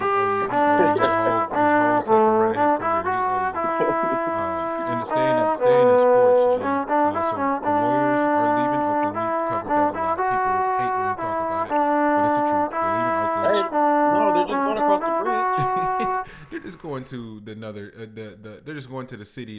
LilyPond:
\new Staff \with { instrumentName = "trombone" } { \time 4/4 \tempo 4 = 118 g'4 d'4 e'4 d'4 | a4 d'8 e'8 fis'4 e'4~ | e'2 dis'4 b4~ | b4 cis'8 d'8 e'8 cis'8 d'4~ |
d'2 e'4 d'8 e'8 | fis'2 e'4 d'4~ | d'4 e'2 d'4~ | d'8 cis'8 d'8 e'8 fis'2 | }